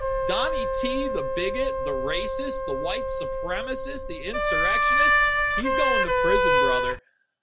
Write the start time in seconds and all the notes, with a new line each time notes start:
0.00 C5
4.32 D5
5.63 C5
6.06 B4